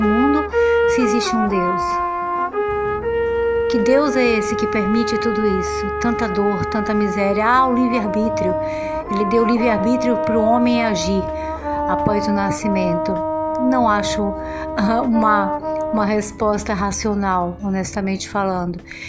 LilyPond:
\new Staff \with { instrumentName = "trombone" } { \time 4/4 \tempo 4 = 119 gis'4 ais'4 gis'8 fis'8 f'4~ | f'4 gis'4 ais'2 | gis'1~ | gis'2. f'4 |
dis'2 f'4 dis'4~ | dis'2. d'4~ | d'4 dis'2.~ | dis'2 d'4 dis'4 | }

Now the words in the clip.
mundo se existe um Deus? Que Deus é esse que permite tudo isso? Tanta dor, tanta miséria. Ah, o livre-arbítrio. Ele deu livre-arbítrio para o homem agir após o nascimento. Não acho uh, uma, uma resposta racional, honestamente falando.